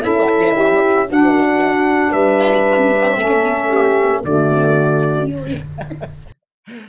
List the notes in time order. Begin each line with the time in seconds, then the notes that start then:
0.00 C#4 E4 A4 E5
0.55 G4
1.08 D4 F#4 F#5
2.12 G3 B4 E5
3.16 A3 C#4 A4
3.69 G4
4.23 D3 A3 F#4 D5